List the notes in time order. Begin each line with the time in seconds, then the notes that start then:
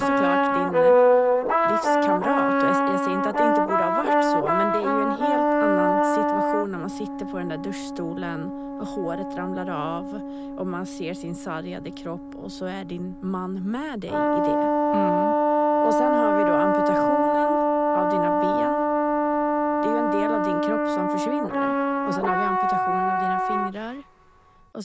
0.00 C#4
0.72 B3
1.49 E4
1.84 D4
2.23 C#4
3.33 D4
3.68 E4
4.06 D4
4.47 E4
4.82 C#4
5.19 D4
6.67 C#4
14.08 D4
21.49 C#4
22.25 F#4